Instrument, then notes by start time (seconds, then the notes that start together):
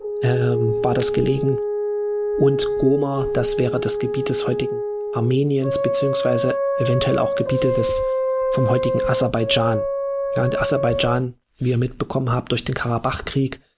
horn
0.00 G#4
5.61 C#5
7.45 C5
9.36 C#5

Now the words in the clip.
ähm, war das gelegen. Und Gomer, das wäre das Gebiet des heutigen Armeniens, beziehungsweise eventuell auch Gebiete des vom heutigen Aserbaidschan. Ja, und Aserbaidschan, wie ihr mitbekommen habt, durch den Karabachkrieg,